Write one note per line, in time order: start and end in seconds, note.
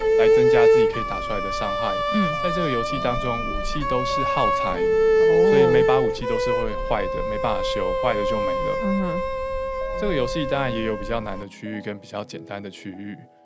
0.00 0.93 A4
0.93 3.78 D5
3.81 4.74 C#5
4.74 6.17 A4
6.21 6.68 B4
6.68 11.43 C5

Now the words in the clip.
来增加自己可以打出来的伤害。嗯，在这个游戏当中，武器都是耗材，哦，所以每把武器都是会坏的，没办法修，坏的就没了。嗯哼，这个游戏当然也有比较难的区域跟比较简单的区域，